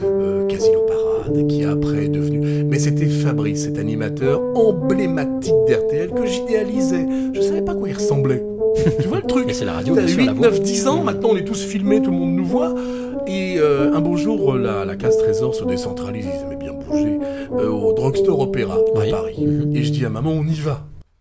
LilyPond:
\new Staff \with { instrumentName = "tuba" } { \time 4/4 \tempo 4 = 96 g4 a4 d2~ | d2~ d8. b4 c'16~ | c'8. a4 b4 c'4 g16~ | g8. gis4 a4 b4 c'16~ |
c'8. g2~ g16 c'4 | b4 cis'4 d'4 g4 | a4 b4 cis'4 d'8 cis'8 | b8 a8 g4 a4 d4 | }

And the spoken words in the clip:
euh, Casino Parade, qui après est devenu... Mais c'était Fabrice, cet animateur emblématique d'RTL que j'idéalisais. Je savais pas quoi il ressemblait. tu vois le truc Et c'est la radio, bien sûr, 8, la voix. 9, 10 ans, Mhm. maintenant on est tous filmés, tout le monde nous voit. Et euh, un beau jour, euh, la, la casse-trésor se décentralise, ils aimaient bien bouger, euh, au Drugstore Opéra à. Paris. Mhm. Et je dis à maman, on y va.